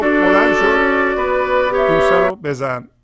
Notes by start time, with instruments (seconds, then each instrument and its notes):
0.00 bassoon D4, clarinet F#4, oboe A4, flute D5
0.57 bassoon C#4
1.16 bassoon B3, oboe B4
1.69 clarinet G4, oboe C#5
1.76 flute E5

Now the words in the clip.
بلند شو بوسه رو بزن.